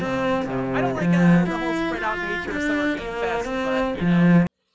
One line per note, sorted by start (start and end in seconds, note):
0.00 0.45 C4
0.45 0.95 C3
1.00 1.45 F3
1.45 1.95 E4
1.97 2.47 F4
2.50 2.97 D4
2.97 3.44 A#3
3.44 3.94 C4
4.00 4.47 F3